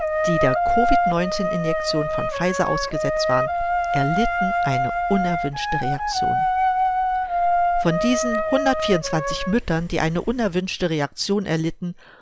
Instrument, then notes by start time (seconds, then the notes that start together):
flute
0.00 D#5
0.54 F5
1.16 D#5
2.31 C#5
2.91 D#5
3.46 F5
5.53 G#5
5.81 F#5
5.97 G#5
6.12 F#5
7.27 F5
7.85 D#5
9.01 C#5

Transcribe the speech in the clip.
die der Covid-19-Injektion von Pfizer ausgesetzt waren, erlitten eine unerwünschte Reaktion. Von diesen 124 Müttern, die eine unerwünschte Reaktion erlitten,